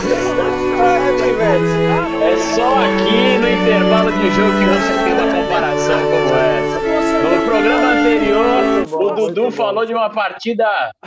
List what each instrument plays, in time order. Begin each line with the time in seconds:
0.00 cello B2, viola D4, violin F#4 B4
1.37 cello E3, viola E4, violin G#4
2.02 cello A3, violin A4 C#5
2.73 cello G3
3.41 cello F#3, viola D4, violin D5
4.08 cello G3, violin B4 E5
4.77 cello A3, viola C#4, violin A4
5.12 violin D5
5.45 cello D3, viola F#4
6.81 cello C#4, viola E4, violin E5
7.50 viola D4, cello D4, violin F5
8.16 cello A3, viola C#4, violin E5
8.53 violin G4